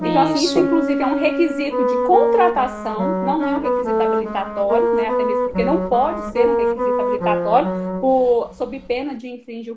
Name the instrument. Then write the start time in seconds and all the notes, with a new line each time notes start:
bassoon
0.00 D#4
0.42 C#4
1.69 B3
2.10 A#3
2.54 G#3
2.97 F#3
3.37 C#4
3.63 B3
3.83 A3
4.23 G#3
4.68 A#3
5.06 B3
5.53 F#3
5.90 G#3
6.34 A#3
6.76 B3
7.20 F3
7.62 F#3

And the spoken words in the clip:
Então, isso. assim, isso inclusive é um requisito de contratação, não é um requisito habilitatório, né? Até mesmo porque não pode ser um requisito habilitatório, por, sob pena de infringir o